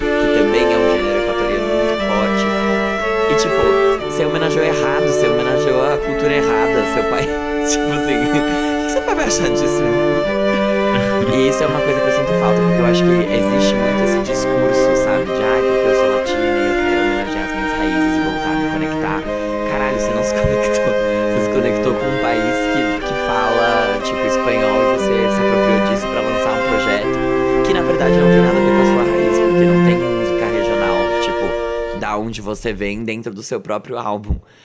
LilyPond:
<<
  \new Staff \with { instrumentName = "violin" } { \time 4/4 \tempo 4 = 60 d''2 e''2 | d''2 e''4~ e''16 fis''8.~ | fis''4~ fis''16 d''2 dis''8 d''16~ | d''16 dis''4 d''4 c''4 dis''8.~ |
dis''16 f''4 g''2 dis''8.~ | dis''2 f''4 g''4 | dis''4 d''4 dis''8 f''8 c''4~ | c''2 d''2 | }
  \new Staff \with { instrumentName = "violin" } { \time 4/4 a'4 d''2 cis''4 | a'1~ | a'2~ a'16 b'4 c''8.~ | c''4~ c''16 b'4 g'4 c''8.~ |
c''8. ais'2~ ais'8 c''8.~ | c''2. d''4 | c''4 b'4 c''4 g'4 | a'8 ais'8 c''4. ais'4. | }
  \new Staff \with { instrumentName = "viola" } { \time 4/4 f'2 ais'4 a'8 g'8 | fis'2 cis'4~ cis'16 d'8.~ | d'4~ d'16 f'4 g'4.~ g'16~ | g'16 gis'8 f'8 d'8 dis'16 f'16 dis'4 g'8.~ |
g'16 f'4 dis'2~ dis'8.~ | dis'16 gis'2~ gis'8. g'4~ | g'2. e'4 | f'1 | }
  \new Staff \with { instrumentName = "cello" } { \time 4/4 d'8 c'8 ais8 a8 g4 a4 | d2 a4~ a16 d'8.~ | d'4~ d'16 d4 g4 c'8.~ | c'16 f4 g4 c4 c'8.~ |
c'16 d'4 dis'4 dis4 gis8.~ | gis4 gis,4 dis'4 b4 | c'4 g4 c'4 c4 | f8 g8 a8 f8 ais2 | }
>>